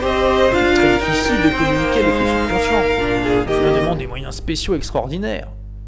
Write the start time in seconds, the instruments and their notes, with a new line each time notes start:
0.00 cello C4, viola G4, violin C5 D#5
0.51 cello D4, viola F4, violin F5
0.76 violin A#4
1.00 cello D#4, viola D#4, violin G5
1.27 cello D4
1.50 cello C4, violin C5
1.75 cello A#3
2.00 cello G#3, violin F5
2.46 cello A#3, violin A#4
2.97 cello A#2, viola D4
3.23 violin G#4
3.45 cello D#3, viola A#3, violin G4 D#5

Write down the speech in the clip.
il est très difficile de communiquer avec le subconscient. Cela demande des moyens spéciaux extraordinaires.